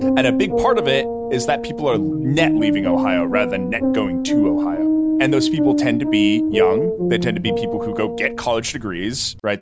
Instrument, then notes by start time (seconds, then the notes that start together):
tuba
0.00 C4
0.49 A#3
1.90 D#3
2.36 D#4
2.59 D4
2.83 C4
3.29 B3
3.80 C4
4.27 D4
4.73 D#4
5.56 D4
6.03 D#4
6.52 A3
6.97 F3
7.45 A#3